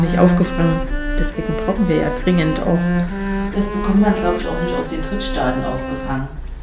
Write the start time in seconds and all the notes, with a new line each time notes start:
0.00 F3
0.43 C4
0.89 D4
1.33 A3
1.76 B3
2.22 C4
2.64 F3
3.08 G3
3.53 G#3
3.96 A3
4.42 B3
4.85 C4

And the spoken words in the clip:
nicht aufgefangen. Deswegen brauchen wir ja dringend auch. Das bekommt man, glaube ich, auch nicht aus den Drittstaaten aufgefangen.